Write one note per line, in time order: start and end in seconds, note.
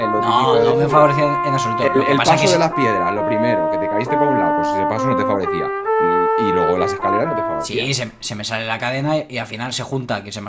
0.00 0.43 F4
0.43 0.88 A#3
0.90 2.25 F4
2.25 2.70 D#4
2.70 3.15 F4
3.15 4.06 D#4
4.07 4.94 D4
4.94 5.39 C4
5.43 5.85 G4
5.85 6.75 A4
6.76 6.99 G4
7.01 7.23 F4
7.23 7.68 E4